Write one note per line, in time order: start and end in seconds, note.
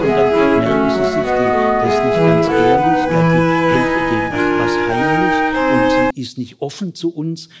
0.00 0.34 G#3
0.00 0.30 B3
0.00 0.61 G#4
0.00 1.24 E5
0.30 0.61 E4
0.37 0.65 C#4
0.64 0.93 A3
0.64 0.96 C#4
0.64 1.84 F#4
0.93 1.23 F#3
0.93 1.24 A3
1.23 1.52 B3
1.23 2.16 B3
1.23 1.86 D#5
1.52 1.83 A3
1.84 2.15 G#3
1.84 2.46 G#4
1.84 2.48 E5
2.15 2.45 E3
2.15 2.78 E4
2.48 3.10 B3
2.48 2.77 A4
2.48 3.06 F#5
2.77 3.07 D#4
2.77 4.30 B4
3.06 3.71 E3
3.06 4.30 E4
3.06 4.89 G#5
3.72 4.30 D#4
4.30 4.92 D4
4.30 4.93 F4
4.30 5.52 A#4
4.89 5.54 D#4
4.89 6.10 D#4
4.89 5.50 G5
5.52 6.10 C4
5.52 6.10 C5
5.52 6.10 G#5